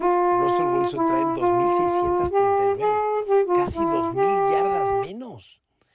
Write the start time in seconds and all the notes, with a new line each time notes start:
0.00 F4
0.93 E4
1.38 F4
2.30 G4
2.78 G#4
3.25 G4
3.44 F4
3.72 E4
4.13 G4